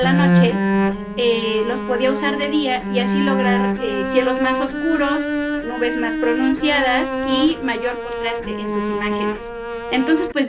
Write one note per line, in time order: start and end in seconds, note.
0.02 0.49 F3
0.50 0.92 G3
0.92 2.80 G#3
2.82 3.76 G3
3.76 4.70 C4
4.70 5.62 D4
5.62 6.55 D#4
6.59 7.49 C4
7.49 8.43 A#3
8.44 9.36 G#3
9.36 10.30 A#3